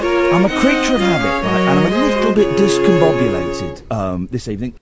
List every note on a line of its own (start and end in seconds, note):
0.00 0.48 A#3
0.00 0.46 F4
0.00 0.49 A#4
0.00 0.46 C#5
0.46 0.95 C4
0.46 0.93 D#4
0.46 1.20 D#5
0.46 0.93 F#5
0.96 1.42 C#4
0.96 1.19 F4
0.96 1.42 F5
1.19 1.42 G#4
1.19 1.91 C#5
1.42 1.88 F#3
1.42 1.89 A#4
1.42 2.36 D#5
1.88 2.33 G#3
1.88 2.13 G#4
1.88 2.36 C5
2.15 2.34 F#4
2.33 3.74 C#3
2.33 3.75 F4
2.33 3.76 G#4
2.33 3.77 C#5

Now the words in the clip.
I'm a creature of habit, right? And I'm a little bit discombobulated um, this evening.